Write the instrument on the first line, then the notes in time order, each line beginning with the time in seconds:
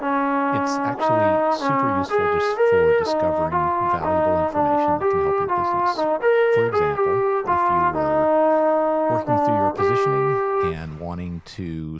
trombone
0.00 C#4
0.99 D#4
1.59 C#4
2.09 G#4
2.57 A#4
3.05 D#4
3.51 F4
4.04 D#4
4.53 D4
5.00 G4
5.48 F4
5.96 D#4
6.21 A#4
6.71 G#4
6.95 G4
7.47 F4
7.94 D#4
9.25 D4
9.77 G4